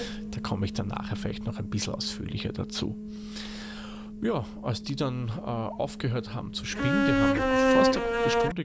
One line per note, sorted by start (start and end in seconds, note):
0.00 6.79 G#3
6.79 7.35 C#4
7.37 7.94 C4
7.94 8.51 A#3